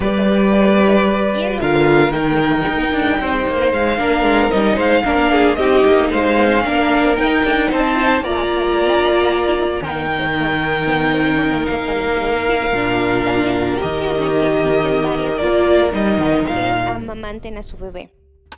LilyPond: <<
  \new Staff \with { instrumentName = "violin" } { \time 4/4 \tempo 4 = 113 d''2. f''4 | g''2. f''4~ | f''8 dis''8 f''4. dis''4 f''8~ | f''4. g''4 a''4 ais''8~ |
ais''2~ ais''8 g''4.~ | g''2 f''2~ | f''2 dis''2~ | dis''4 d''4 dis''4 f''4 | }
  \new Staff \with { instrumentName = "violin" } { \time 4/4 b'2. ais'4~ | ais'2 c''4. ais'8~ | ais'4 c''8 ais'8 gis'8 g'4 c''8~ | c''8 ais'2 c''4 d''8~ |
d''2~ d''8 ais'4.~ | ais'1~ | ais'1~ | ais'1 | }
  \new Staff \with { instrumentName = "viola" } { \time 4/4 g'2. f'4 | dis'2.~ dis'8 d'8~ | d'8 dis'4 d'4 dis'4.~ | dis'8 d'4 dis'2 f'8~ |
f'2~ f'8 dis'4.~ | dis'1 | d'2 g'2~ | g'4 f'4 dis'2 | }
  \new Staff \with { instrumentName = "cello" } { \time 4/4 g2. d4 | dis4 dis'8 d'8 c'8 ais8 gis8 ais8 | gis8 g8 gis8 ais4 c'8 ais8 gis8~ | gis8 ais4 dis'8 d'8 c'4 ais8~ |
ais2~ ais8 dis4.~ | dis2 ais2 | ais,2 dis2~ | dis4 ais4 g8 dis8 ais,4 | }
>>